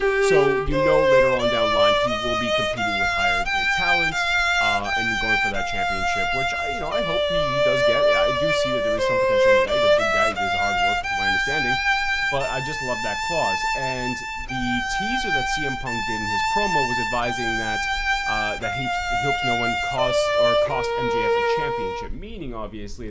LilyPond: \new Staff \with { instrumentName = "violin" } { \time 4/4 \tempo 4 = 87 g'4 c''4 d''4 dis''4 | f''4 g''4 f''4 g''4 | f''2 d''2~ | d''4 c''4 d''8 e''8 f''4 |
g''2 a''2~ | a''4 g''2 a''4~ | a''4 g''2 f''4~ | f''4 d''4 ais'2 | }